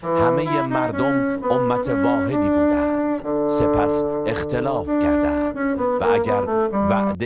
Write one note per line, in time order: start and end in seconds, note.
0.02 0.44 E3
0.44 0.68 E4
0.69 0.92 D#4
0.92 1.38 C#4
1.41 1.84 B3
1.84 2.30 C#4
2.30 3.22 D4
3.22 4.84 D3
4.85 5.54 D4
5.54 5.77 C#4
5.77 6.00 B3
6.02 6.25 A#3
6.25 6.45 B3
6.45 6.68 A3
6.71 7.15 G3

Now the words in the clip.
همه مردم امت واحدی بودند. سپس اختلاف کردند و اگر وعده